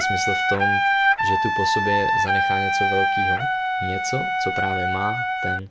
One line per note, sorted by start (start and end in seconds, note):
0.00 0.56 F#5
0.59 1.15 G5
1.17 2.27 A5
2.27 3.38 G5
3.38 5.59 F#5